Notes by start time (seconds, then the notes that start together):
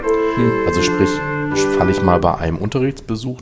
0.00 A3 E4 A4 C5
0.37 G3
0.76 F3 D4
1.13 D3
1.50 G3 G4 B4